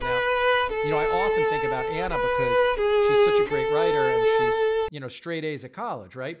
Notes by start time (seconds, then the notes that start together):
0.01 B4
0.69 A4
2.11 B4
2.77 G#4
3.49 A4